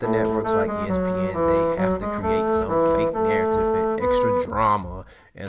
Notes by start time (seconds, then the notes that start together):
0.02 A2
0.43 A3
0.66 G#3
0.88 F#3
1.32 E3
1.76 F#3
2.00 G#3
2.21 A3
2.67 E3
3.12 A3
3.99 B3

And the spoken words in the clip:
The networks like ESPN, they have to create some fake narrative and extra drama and